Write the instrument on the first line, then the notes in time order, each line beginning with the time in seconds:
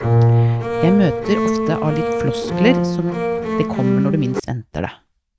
double bass
0.01 A#2
0.61 A#3
1.24 A3
1.86 A#3
2.49 F3
3.12 A#3
3.44 A3
3.74 G3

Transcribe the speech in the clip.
Jeg møter ofte av litt floskler som det kommer når du minst venter det,